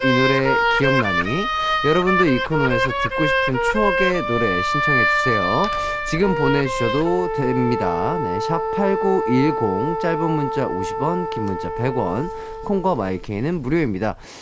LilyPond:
\new Staff \with { instrumentName = "oboe" } { \time 4/4 \tempo 4 = 145 c''4 ais'4 c''8 d''8 dis''4~ | dis''4 d''8 c''8 ais'8 c''8 cis''8 c''8~ | c''8 ais'8 c''4 d''2~ | d''2. ais'4 |
c''4 a'2.~ | a'1~ | a'1~ | a'1 | }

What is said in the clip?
이 노래 기억나니? 여러분도 이 코너에서 듣고 싶은 추억의 노래 신청해 주세요. 지금 보내주셔도 됩니다. 네, 샵8910 짧은 문자 50원, 긴 문자 100원, 콩과 마이케이는 무료입니다.